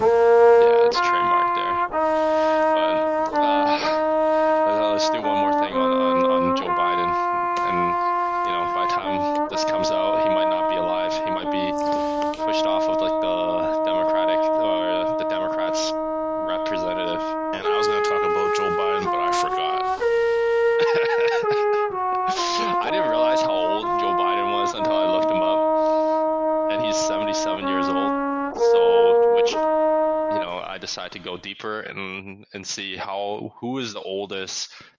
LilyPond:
\new Staff \with { instrumentName = "trombone" } { \time 4/4 \tempo 4 = 63 ais4 f'4 dis'4. d'8 | dis'4. d'8 c'4 f'4~ | f'4. d'8 dis'2 | d'4 dis'2.~ |
dis'2~ dis'8 gis'4. | f'8 fis'8 ais'4. gis'8 fis'8 f'8 | dis'4 f'4 dis'2~ | dis'4 cis'4 ais4 dis'4 | }